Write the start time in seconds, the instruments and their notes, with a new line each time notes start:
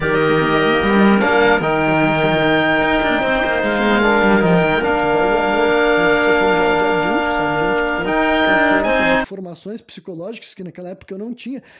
0.00 cello D#3, trombone G4, clarinet A#4, oboe D#5
0.82 cello G3
1.20 cello A#3, trombone D4, oboe F5
1.60 cello D#3, trombone D#4, oboe G5
2.81 cello D#4
3.03 cello D4
3.20 cello C4, clarinet C5
3.44 cello A#3
3.62 cello G#3, oboe F5
4.01 trombone D4, clarinet A#4
4.21 cello G3
4.40 cello F3, trombone D#4, oboe G5
4.62 cello D#3
4.82 cello A#3, trombone D4, oboe F5
8.04 cello D#4, trombone D#4, oboe G5
8.46 cello D4
8.82 cello C4, clarinet C5, oboe G#5